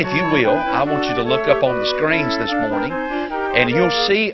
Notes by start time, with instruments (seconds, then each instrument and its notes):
0.00 bassoon F#3, clarinet F#4, oboe C#5, flute A5
0.20 clarinet E4
0.42 bassoon B3, clarinet D4, oboe B4, flute G5
0.62 bassoon C#4, clarinet E4
0.82 bassoon D4, clarinet F#4, oboe A4, flute F#5
1.06 oboe D5
1.14 clarinet G4
1.22 bassoon A3, clarinet A4, oboe C#5
1.28 flute E5
1.44 clarinet G4
1.64 bassoon B3, clarinet F#4, oboe B4, flute D5
2.05 bassoon C#4, clarinet E4, oboe A4, flute E5
2.46 clarinet D4, bassoon D4, flute F5
2.68 bassoon B3, oboe A#4, flute G5
2.88 bassoon C4, clarinet D#4, oboe C5, flute G#5
3.08 bassoon D4, clarinet F4
3.28 bassoon D#4, clarinet G4, oboe A#4, flute G5
3.49 oboe C5
3.60 clarinet G#4
3.69 bassoon A#3, clarinet A#4, oboe D5, flute F5
3.93 clarinet G#4